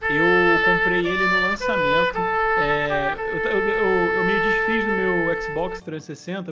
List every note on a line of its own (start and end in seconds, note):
0.01 1.04 A4
1.04 1.56 D5
1.60 2.13 B4
2.13 2.89 A4
2.89 3.15 G4
3.17 5.80 A4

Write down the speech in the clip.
Eu comprei ele no lançamento. É, eu, eu, eu, me desfiz do meu Xbox 360.